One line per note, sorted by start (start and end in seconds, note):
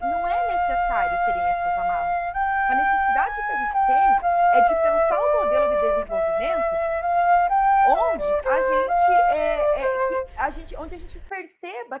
0.00 2.33 F5
2.33 3.25 G5
3.25 3.72 G#5
3.73 4.20 G5
4.22 4.68 F5
4.68 5.11 E5
5.11 6.04 D5
6.09 7.02 E5
7.02 7.49 F5
7.49 7.94 G5
7.94 8.18 E5
8.18 8.41 D5
8.44 8.88 C5
8.88 9.35 F5
9.36 9.56 E5
9.56 9.79 D5
9.80 10.27 C5